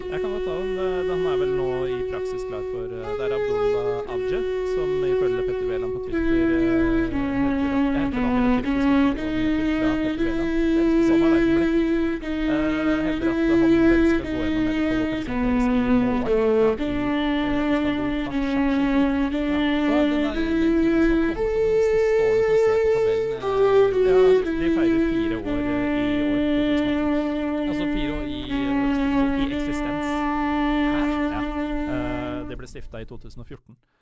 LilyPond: \new Staff \with { instrumentName = "viola" } { \time 4/4 \tempo 4 = 59 fis'2. gis'4 | fis'2 e'4 cis'4 | b8 cis'8 dis'4 e'2 | dis'4 e'4 dis'4 b4 |
a8 d'4. cis'4 d'4 | e'4 a'2 g'8 fis'8 | e'4 d'2. | cis'4 d'2. | }